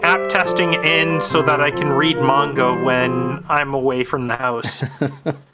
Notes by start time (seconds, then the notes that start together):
0.00 G3 G4 C5 E5
0.43 F3 A4 D5
0.85 G3 G4 B4
1.08 F4
1.28 C3 E4 G4 C5
1.70 F3 C4 F4 A4
2.12 D3 A#3 A#4
2.32 A3
2.52 E3 G3 G4 C5
2.97 F3 C4 F4 G#4